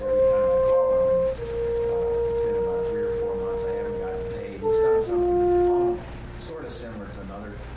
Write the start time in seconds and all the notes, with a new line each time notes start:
0.00 C5
1.38 A#4
4.61 A4
5.06 F4